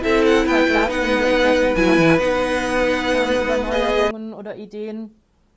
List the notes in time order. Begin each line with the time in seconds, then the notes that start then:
0.00 C4 E4 A4 E5
0.25 F#5
0.45 B3 B4 G5
0.68 A3
0.87 B3 D#4 F#5
1.75 F#3 E4 G#5
1.97 E3
2.18 B3 D#4 F#5
3.70 G#4 D#5